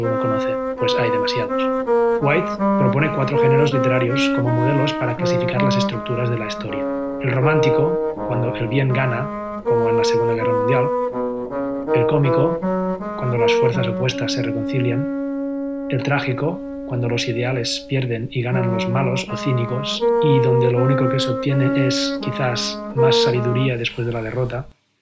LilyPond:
\new Staff \with { instrumentName = "bassoon" } { \time 4/4 \tempo 4 = 81 c'4 b4 c'8 ais8 gis8 g8 | gis8 ais8 c'8 cis'8 dis'4 f8 g8 | gis4 cis4 dis4 gis,4 | gis4 ais4 b4 b,8 cis8 |
dis8 e8 fis8 gis8 ais8 fis8 cis'4~ | cis'1~ | cis'4 fis4 gis4 ais4 | c'4 cis'4 gis4 ais8 gis8 | }